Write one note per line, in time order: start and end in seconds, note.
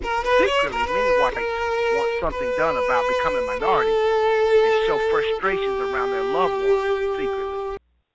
0.02 0.24 A#4
0.24 0.45 B4
0.45 0.68 C#5
0.72 0.86 A#4
0.86 1.31 B4
1.33 2.24 A#4
2.30 3.59 B4
3.59 5.40 A4
5.43 7.77 G4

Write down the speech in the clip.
Secretly, many whites want something done about becoming a minority and show frustrations around their loved ones secretly.